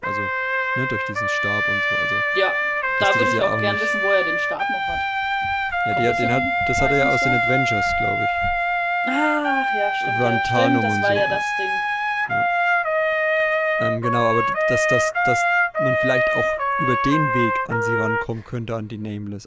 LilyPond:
\new Staff \with { instrumentName = "trumpet" } { \time 4/4 \tempo 4 = 105 c''2 d''2~ | d''4 c''4 d''2 | g''2 f''2~ | f''1~ |
f''8 g''2. gis''8~ | gis''4. f''4 dis''4.~ | dis''8 cis''4 dis''4 f''4 dis''8~ | dis''4 cis''4 c''4 ais'4 | }